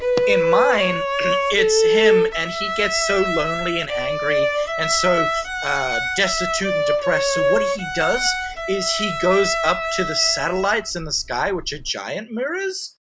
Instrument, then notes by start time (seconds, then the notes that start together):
violin
0.00 B4
0.77 C#5
1.55 A4
2.31 E5
3.88 D5
4.66 E5
5.44 F#5
6.22 E5
6.63 D5
7.01 C#5
7.78 F#5
8.56 E5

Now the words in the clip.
In mine, it's him, and he gets so lonely and angry, and so uh, destitute and depressed. So what he does is he goes up to the satellites in the sky, which are giant mirrors,